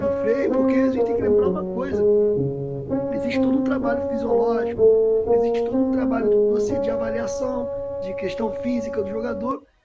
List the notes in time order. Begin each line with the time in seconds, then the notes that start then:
0.00 C#4
0.49 C4
0.96 A#3
1.20 G#3
1.43 F#3
1.91 G#3
2.36 C#3
2.89 C#4
3.32 C4
3.81 C#4
4.27 A#3
4.77 A3
5.26 A#3
5.71 C4
6.20 G#3
6.69 C#4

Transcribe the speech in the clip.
do freio, porque a gente tem que lembrar uma coisa. Existe todo um trabalho fisiológico, existe todo um trabalho de você de avaliação, de questão física do jogador.